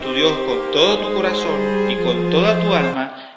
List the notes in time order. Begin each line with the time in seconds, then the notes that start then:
0.00 C4 D#4 G4 C5
0.50 A#3
0.99 G#3 G#4
1.48 G3
1.96 F3 F4
2.46 G#4 C5